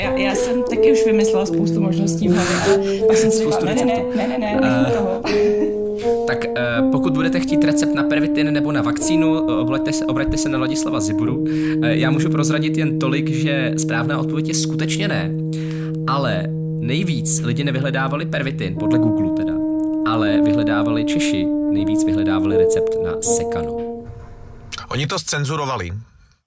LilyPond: \new Staff \with { instrumentName = "tuba" } { \time 4/4 \tempo 4 = 80 c'8 b8 a4 e4 f8 g8 | a4 b4 c'8 ais8 gis4 | ais4 c'4 d'2 | dis'2. dis4~ |
dis1~ | dis1~ | dis4 dis'2 d'4~ | d'4 dis'4 a4 ais4 | }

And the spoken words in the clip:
Já, já jsem taky už vymyslela spoustu možností v hlavě, ale pak jsem si řekla, ne, ne, ne, ne, ne, ne, nechme toho. Tak uh, pokud budete chtít recept na pervitin nebo na vakcínu, eh, obraťte se, obraťte se na Ladislava Ziburu. Uh, já můžu prozradit jen tolik, že správná odpověď je skutečně ne, ale nejvíc lidi nevyhledávali pervitin, podle Google teda, ale vyhledávali Češi, nejvíc vyhledávali recept na sekanu. Oni to scenzurovali.